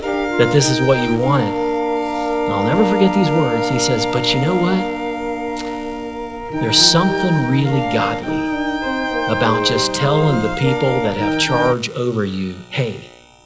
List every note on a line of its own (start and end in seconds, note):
0.00 0.59 D4
0.00 0.28 G4
0.00 8.80 A#4
0.00 0.57 F5
0.28 0.57 F4
0.57 1.17 D#4
0.57 1.16 D#4
0.57 1.16 G5
1.16 6.46 A#3
1.16 6.46 D4
1.16 6.51 F5
6.50 6.77 D#3
6.50 7.67 D#4
6.50 7.64 G5
6.77 7.06 F3
7.06 7.35 G3
7.35 7.65 D#3
7.64 8.24 A#3
7.64 8.23 D4
7.64 8.22 F5
8.22 10.58 D#4
8.22 8.50 D#4
8.22 9.97 G5
8.50 8.80 D4
8.80 9.10 C4
8.80 10.57 C5
9.10 9.40 A#3
9.43 9.70 G#3
9.70 9.99 G3
9.97 10.26 G#3
9.97 11.15 F5
10.26 10.56 F3
10.57 11.16 A#3
10.57 11.17 D4
10.57 11.74 A#4
11.16 11.74 D#3
11.16 11.45 D#4
11.16 11.74 G5
11.45 11.74 D4